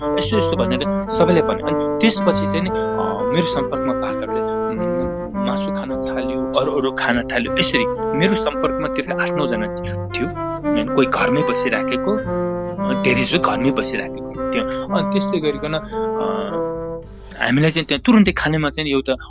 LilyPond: \new Staff \with { instrumentName = "bassoon" } { \time 4/4 \tempo 4 = 113 d8 e8 fis8 g8 a4 d4 | g4 a4 b4 c'4 | a4 f4 g4 c4~ | c2 c'8 b8 a4 |
c'4 f2 f'8 e'8 | d'8 c'8 b4 c'4 f4 | g4 c2 c'4 | g4 gis4 a4 e4 | }